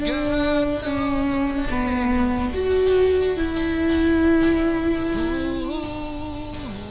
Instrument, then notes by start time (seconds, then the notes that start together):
viola
0.00 D4
0.84 C#4
1.69 B3
2.53 F#4
3.36 E4